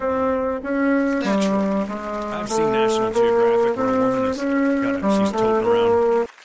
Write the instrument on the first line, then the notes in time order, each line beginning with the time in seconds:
bassoon
0.00 C4
0.63 C#4
1.24 G3
1.88 G#3
2.48 A3
3.13 A#3
3.75 C4
4.36 C#4
5.01 G3
5.32 A3
5.63 A#3